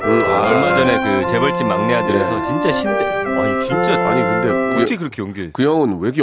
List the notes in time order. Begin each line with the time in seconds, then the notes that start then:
0.00 A3 G4 B4 E5
0.25 G3
0.43 A3 C4 C5 F5
0.60 F3
0.67 F4
0.83 C4 G5
1.02 E4
1.21 F3 F4 A5
2.08 F4
2.26 E4
2.43 D4 D5
2.68 C4
2.84 A#3 G4 G5
3.09 G3
3.24 C4 C5 E5
3.68 F3 A4 F5
4.47 C4 G4 E5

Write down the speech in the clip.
음, 아, 아. 얼마 전에 그 재벌집 막내 아들에서 예. 진짜 신대, 아니, 진짜 아니, 근데 그, 어떻게 그 렇게 연기, 그 형은 왜 이렇게